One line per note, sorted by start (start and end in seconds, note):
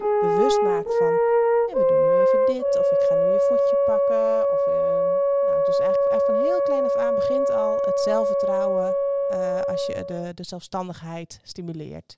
0.00 0.84 G#4
0.86 1.71 A#4
1.72 2.58 C5
2.58 10.30 C#5